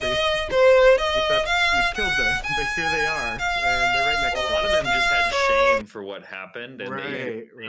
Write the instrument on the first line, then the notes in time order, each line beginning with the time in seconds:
violin
0.00 D#5
0.50 C5
0.98 D#5
1.45 F5
1.94 F#5
2.43 G#5
3.38 F5
4.35 D#5
4.84 F5
5.31 C#5